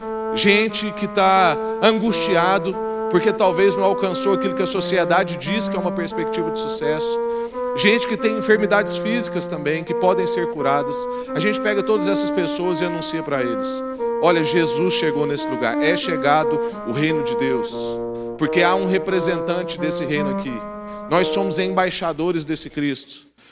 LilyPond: \new Staff \with { instrumentName = "bassoon" } { \time 4/4 \tempo 4 = 88 a4 gis4 a4 e4 | a4 b4 c'4 f4 | g4 a4 ais4 b4 | c'8 f2 ais4 b8~ |
b8 c'4 d'4 dis'4 c'8~ | c'8 ais2 dis'8 d'8 c'8 | ais8 gis8 ais4 ais,4 dis4 | e4 f8 g8 gis4 dis4 | }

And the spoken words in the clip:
gente que está angustiado porque talvez não alcançou aquilo que a sociedade diz que é uma perspectiva de sucesso. Gente que tem enfermidades físicas também, que podem ser curadas. A gente pega todas essas pessoas e anuncia para eles: olha, Jesus chegou nesse lugar, é chegado o reino de Deus, porque há um representante desse reino aqui. Nós somos embaixadores desse Cristo.